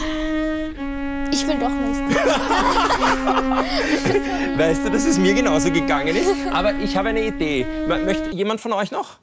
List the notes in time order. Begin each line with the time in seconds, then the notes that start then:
0.00 D#4
0.76 C#4
2.97 C4
3.68 C#4
7.60 D#4